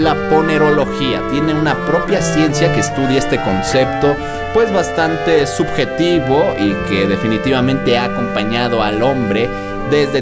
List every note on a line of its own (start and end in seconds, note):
0.00 1.67 G3
0.00 0.39 G4
0.00 0.84 A#4
0.00 0.81 D5
0.39 0.81 F4
0.81 1.65 E4
0.81 2.08 A4
0.81 1.64 C#5
1.65 2.07 F3
1.65 2.07 F4
1.65 2.08 D5
2.07 2.49 E3
2.07 2.50 G4
2.07 2.49 C#5
2.07 2.50 E5
2.49 2.91 D3
2.49 2.88 A4
2.49 2.91 D5
2.49 3.34 F5
2.88 3.75 D4
2.88 3.71 A#4
2.88 3.12 C#5
3.12 3.33 D5
3.34 4.15 E5
3.34 4.17 G5
3.74 4.16 C#4
3.74 4.98 A4
4.15 4.57 D4
4.15 5.82 D5
4.15 5.83 F5
4.59 5.00 C4
4.98 5.82 B3
4.98 5.40 G#4
5.42 6.67 G4
5.82 6.65 C4
5.82 7.49 C5
5.82 6.66 E5
6.66 7.50 F3
6.66 7.51 A4
6.66 10.17 D5
7.50 9.79 G3
7.50 10.17 G4
7.50 9.80 B4
9.79 10.17 A3
9.79 10.17 C5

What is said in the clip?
la ponerología, tiene una propia ciencia que estudia este concepto, pues bastante subjetivo y que definitivamente ha acompañado al hombre desde